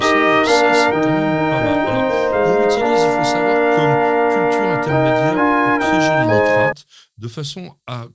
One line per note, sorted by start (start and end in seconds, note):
0.00 0.46 D#4
0.00 0.46 G4
0.00 1.84 A#4
0.00 0.46 D#5
0.46 0.92 A#3
0.46 0.94 D4
0.46 0.91 F5
0.91 1.37 D#3
0.91 2.80 D#4
0.91 2.31 G5
1.37 1.60 D#4
1.61 1.85 D4
1.84 2.09 C4
1.84 2.76 C5
2.09 2.32 A#3
2.32 2.78 G#3
2.32 4.87 F5
2.76 4.88 A#3
2.76 4.90 D4
2.76 6.25 A#4
4.87 5.35 D#4
4.87 5.37 D#4
4.87 5.34 G5
5.35 5.81 D4
5.35 5.81 F4
5.35 5.79 G#5
5.79 6.73 D#4
5.79 6.28 D#4
5.79 6.25 G5
6.27 6.73 G#3
6.27 6.73 C5
6.27 6.73 G#5